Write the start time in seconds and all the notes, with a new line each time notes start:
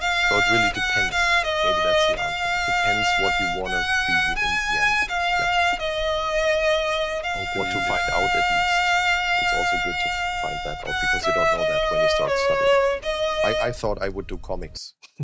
0.00 F5
0.74 F#5
1.11 F5
1.44 D#5
2.16 F5
3.65 F#5
4.35 G#5
5.08 F5
5.79 D#5
7.23 F5
10.86 F#5
11.22 E5
11.57 D#5
12.27 C#5
13.02 D#5